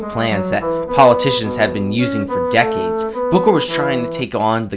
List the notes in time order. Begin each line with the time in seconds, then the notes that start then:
0.00 G#3
0.29 F#3
0.59 E3
0.86 B3
1.41 B2
1.97 C#4
2.27 B3
2.57 A3
3.12 B3
3.67 E3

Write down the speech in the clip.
plans that politicians had been using for decades, Booker was trying to take on the